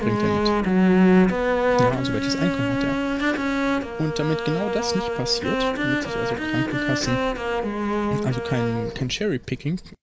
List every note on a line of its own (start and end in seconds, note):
0.00 0.64 G#3
0.65 1.29 F#3
1.29 1.93 B3
1.94 3.19 C#4
3.19 3.35 D4
3.36 3.81 C#4
3.81 5.41 A#3
5.43 5.75 C4
5.76 6.04 D4
6.04 6.36 A#3
6.37 6.69 D#4
6.71 7.03 D4
7.05 7.36 C4
7.36 7.62 A#3
7.62 8.26 G#3
8.31 8.94 A#3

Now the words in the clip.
bringt er mit? Ja, also welches Einkommen hat er? Und damit genau das nicht passiert, damit sich also Krankenkassen also kein, kein Cherry-Picking